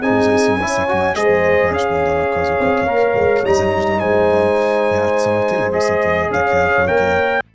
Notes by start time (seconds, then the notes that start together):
0.00 C4 D#4 G#4 G#5
0.58 C#4 E4 C#5
0.88 F#4
1.15 G#3 G#4 C5 D#5
1.70 C#4 C#5 F5
2.59 C4
2.85 A#3 A#4
3.15 G#3
3.44 G3 D#4 A#5
3.99 G#3 C5 G#5
5.72 G#4 D#5
6.30 C#4 C#5 F5
6.87 A#3 A#4 G5